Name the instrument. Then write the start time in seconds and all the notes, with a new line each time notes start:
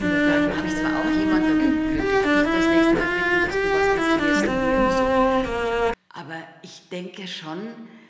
cello
0.00 D4
0.52 D#4
1.99 G4
2.24 D4
2.45 E4
2.99 F4
3.50 G4
3.97 E4
4.19 D4
4.46 C4
5.44 A#3